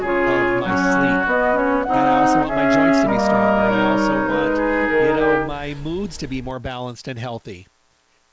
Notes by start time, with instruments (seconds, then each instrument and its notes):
0.00 bassoon C#3, clarinet F4, oboe G#4, flute C#5
0.64 bassoon F#3, clarinet C#4, oboe F#4
1.26 bassoon B3, clarinet B3, flute D#5
1.53 clarinet C#4, flute C#5
1.83 bassoon C4, oboe D#4, clarinet D#4, flute F#5
2.46 bassoon C#4, clarinet C#4, oboe G#4, flute E5
3.04 bassoon G3, oboe A#4, flute D#5
3.12 clarinet A#3
3.68 clarinet D#4, flute C#5
4.28 bassoon G#3, flute B4
4.57 oboe G#4
4.88 bassoon D#3, flute A#4
5.18 oboe G4